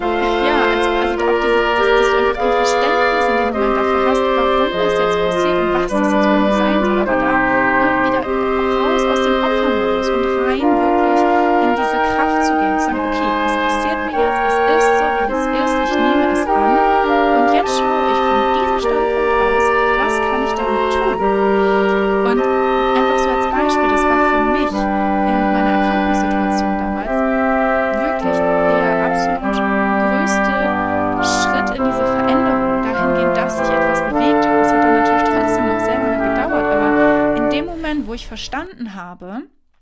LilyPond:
<<
  \new Staff \with { instrumentName = "flute" } { \time 4/4 \tempo 4 = 51 f''4 d''4 f''4 dis''8 d''8 | dis''4 d''4 c''4 dis''4~ | dis''4 f''4 g''4 gis''4 | g''4 gis''4 g''8 f''8 a''4 |
ais''2. a''4~ | a''4 g''2 e''4 | d''8 e''16 f''16 d''2 c''4~ | c''4 f''4 e''4 d''4 | }
  \new Staff \with { instrumentName = "oboe" } { \time 4/4 c''4 ais'4 d''4 c''4~ | c''4 b'4 g'4 c''4~ | c''4 ais'2 c''4 | cis''4 c''4 ais'4 dis''4 |
d''4. c''8 ais'4 dis''4 | d''4 b'2 g'4 | a'4 g'4. f'8 e'4 | f'8 g'8 a'4.~ a'16 g'16 fis'4 | }
  \new Staff \with { instrumentName = "clarinet" } { \time 4/4 f'4. g'8 gis'4 g'4 | gis'8 f'8 d'8 dis'16 f'16 dis'4 g'4 | gis'8 g'8 f'4 dis'2 | ais'4 dis'8 f'8 g'2~ |
g'4. fis'8 g'2 | fis'4 d'2 c'4~ | c'2 b4 c'4 | a4 d'4. cis'8 d'4 | }
  \new Staff \with { instrumentName = "bassoon" } { \time 4/4 a4 ais4 b4 c'4 | f4 g4 c4 c'4~ | c'4 d'4 dis'4 gis4 | ais4 c'8 d'8 dis'8 d'8 c'4 |
ais4 a4 g4 c'4 | d'4 g2 c'4 | f4 g4 g,4 c4 | f8 e8 d4 a,4 d4 | }
>>